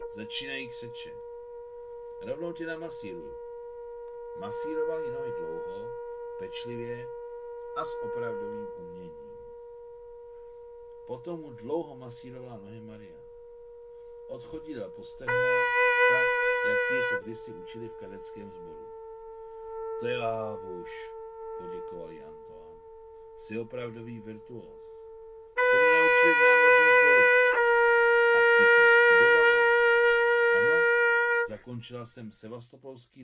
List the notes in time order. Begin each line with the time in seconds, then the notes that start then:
0.00 A#4
15.27 B4
17.20 A4
25.56 B4
27.55 A#4